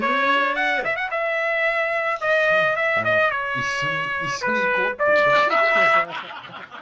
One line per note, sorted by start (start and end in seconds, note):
0.01 0.55 C#5
0.55 0.83 F#5
0.84 0.96 E5
0.96 1.10 F#5
1.10 2.20 E5
2.20 2.75 D#5
2.76 3.03 E5
3.04 3.30 D#5
3.30 4.40 C#5
4.41 4.96 B4
4.99 5.49 D5
5.49 6.05 E5